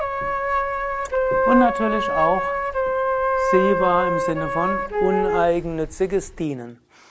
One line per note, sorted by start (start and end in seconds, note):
0.00 1.08 C#5
1.11 1.64 C5
1.64 2.72 C#5
2.73 4.34 C5
4.34 4.88 C#5
4.90 5.44 G#4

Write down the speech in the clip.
und natürlich auch Seva im Sinne von uneigennütziges Dienen.